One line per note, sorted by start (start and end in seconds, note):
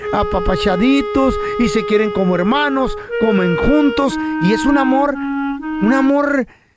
0.00 3.05 G#4
3.08 4.07 A#4
4.07 5.08 D#4
5.09 5.58 C#4
5.58 6.09 D#4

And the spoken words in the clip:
apapachaditos y se quieren como hermanos, comen juntos. Y es un amor, un amor